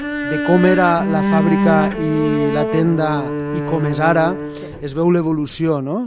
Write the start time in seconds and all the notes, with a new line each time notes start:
0.00 D4
0.97 G3
1.93 A3
2.84 D3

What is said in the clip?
de com era la fàbrica i la tenda i com és ara, sí. es veu l'evolució, no?